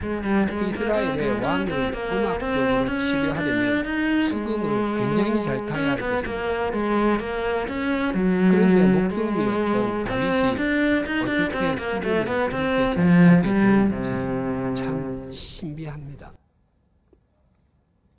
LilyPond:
\new Staff \with { instrumentName = "cello" } { \time 4/4 \tempo 4 = 125 gis8 g8 gis8 ais8 c'8 gis8 cis'8 c'8 | ais4 c'4 cis'4 d'4 | dis'4 gis2. | cis'8 b8 ais4 gis4 ais4 |
cis'4 fis2 gis4~ | gis4 c'4 d'4 dis'8 d'8 | c'8 ais8 a8 b8 c'4 f4 | g4 c2. | }